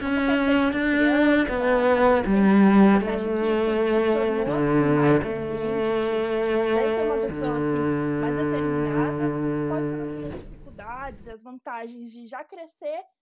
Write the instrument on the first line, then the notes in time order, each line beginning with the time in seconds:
cello
0.00 C#4
0.72 D4
1.48 B3
2.26 G3
3.00 A3
4.46 D3
5.23 A3
7.30 D3